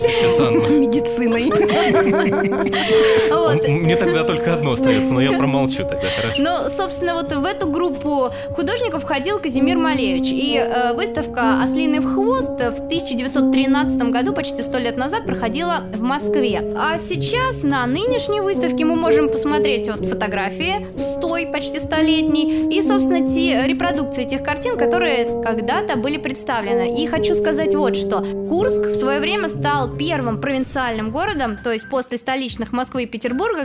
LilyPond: \new Staff \with { instrumentName = "tuba" } { \time 4/4 \tempo 4 = 63 ais4. gis8 g4 a4 | ais4 c'4 cis'2~ | cis'2 c'4 ais4 | c'4 cis'4 c'4 cis'4 |
fis4 gis4 cis4 cis'8 b8 | a8 gis8 fis4 cis'4 dis'4 | c'4 cis'4 ais4 gis4 | ais8 gis8 g4 gis4 cis4 | }